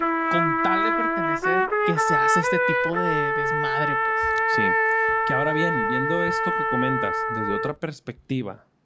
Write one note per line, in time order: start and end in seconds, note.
0.00 1.42 E4
1.42 1.66 F#4
1.70 1.95 G#4
1.96 2.42 A4
2.42 2.91 B4
2.94 7.76 A4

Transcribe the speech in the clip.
Con tal de pertenecer, que se hace este tipo de desmadre, pues. Sí. Que ahora bien, viendo esto que comentas desde otra perspectiva